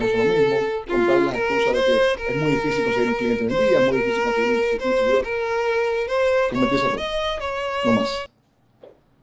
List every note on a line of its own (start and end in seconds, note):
0.00 0.84 A4
0.88 1.32 F4
1.33 1.73 A#4
1.73 2.17 C5
2.17 3.47 A#4
3.49 3.91 C5
3.91 4.78 A#4
4.79 5.23 C5
5.24 6.07 A#4
6.07 6.51 C5
6.54 6.97 C#5
6.97 7.40 D#5
7.40 8.26 C#5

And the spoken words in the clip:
no son lo mismo, comprarles las excusas de que es muy difícil conseguir un cliente hoy en día, es muy difícil conseguir un distribuidor. Cometí ese error, no más.